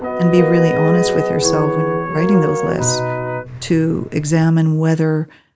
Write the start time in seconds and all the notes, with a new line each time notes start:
0.00 B3 F#4 D#5
0.36 A#3
0.70 G#3 G#4
1.06 F#3
1.41 E3 C#5
2.06 F#3 A#3 F#4
2.76 B2 D#4 B4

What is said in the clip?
and be really honest with yourself when you're writing those lists to examine whether